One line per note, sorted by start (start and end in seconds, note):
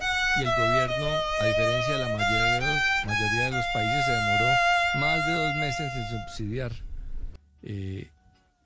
0.00 0.44 F#5
0.44 0.87 E5
0.87 2.18 D#5
2.18 2.60 F5
2.60 3.04 G5
3.08 3.51 G#5
3.51 6.35 F5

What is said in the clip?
y el gobierno, a diferencia de la mayoría de, mayoría de los países, se demoró más de dos meses en subsidiar. eh,